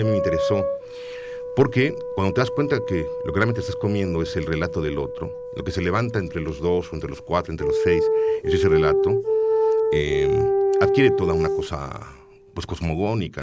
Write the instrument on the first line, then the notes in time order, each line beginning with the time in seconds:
horn
0.00 C#5
0.80 B4
7.59 A4
8.43 G4
9.24 A4
10.06 G4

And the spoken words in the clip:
a mí me interesó, porque cuando te das cuenta que lo que realmente estás comiendo es el relato del otro, lo que se levanta entre los dos, o entre los cuatro, entre los seis, es ese relato, em, adquiere toda una cosa, pues, cosmogónica,